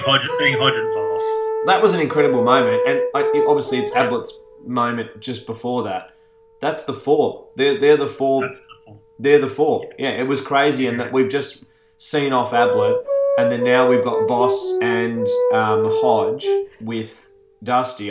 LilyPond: \new Staff \with { instrumentName = "horn" } { \time 4/4 \tempo 4 = 115 cis''8 b'8 a'2. | b'2 a'4 gis'8 b'8 | a'1~ | a'1~ |
a'1~ | a'1 | b'4 cis''4 b'4 a'8 g'8 | fis'4 b'4 a'4. g'8 | }